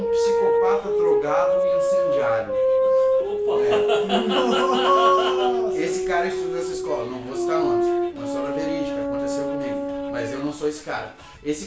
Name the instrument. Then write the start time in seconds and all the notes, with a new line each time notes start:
horn
0.00 A#4
0.83 G#4
1.24 C#5
2.46 C5
3.28 G#4
4.09 F#4
7.32 F4
8.12 C#4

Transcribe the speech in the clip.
um psicopata, drogado e incendiário. Opa! É. Esse cara estuda nessa escola, não vou citar nomes, uma história verídica, aconteceu comigo, mas eu não sou esse cara. Esse